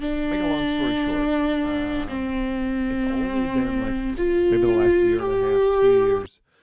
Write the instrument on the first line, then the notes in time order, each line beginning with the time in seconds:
viola
0.00 D4
2.08 C4
4.17 F4
5.19 G4